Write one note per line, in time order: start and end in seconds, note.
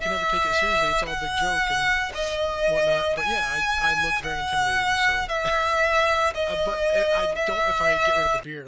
0.00 1.05 E5
1.06 2.11 F#5
2.14 3.16 D#5
3.16 4.22 G#5
4.23 5.28 F#5
5.28 6.33 E5
6.34 7.35 D#5
7.35 8.40 E5